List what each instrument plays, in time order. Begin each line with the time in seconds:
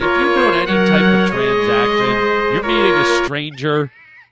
0.00 cello A#3, clarinet F4, trumpet A#4, oboe C#5
0.35 trumpet C5
0.65 cello F#3, clarinet A#4, trumpet C#5, oboe F#5
1.31 cello G#3, clarinet G#4, oboe D#5
1.99 trumpet C5
2.62 cello A#3, clarinet F4, trumpet A#4, oboe C#5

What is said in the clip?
if you're doing any type of transaction, you're meeting a stranger